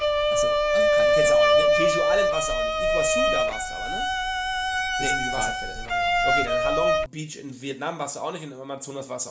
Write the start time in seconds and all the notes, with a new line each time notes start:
0.00 D5
2.32 D#5
3.52 F#5
5.89 F5
6.47 D#5